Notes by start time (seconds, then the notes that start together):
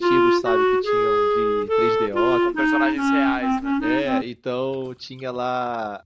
0.00 F4
0.42 F#4
0.82 G#4
1.67 A4
2.13 F4
2.53 D#4
2.94 C#4
3.39 C4
3.61 C#4
3.79 D#4
4.04 C4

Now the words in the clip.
antigos, sabe, que tinham de 3DO. Com personagens reais, né? É, então tinha lá.